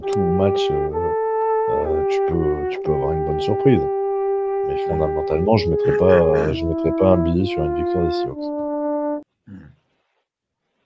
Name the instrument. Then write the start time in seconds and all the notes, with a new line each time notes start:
horn
0.01 G4
0.92 A4
1.85 G4
2.31 F#4
2.75 G4
5.54 G#4
6.48 E4
7.38 F4
8.30 D4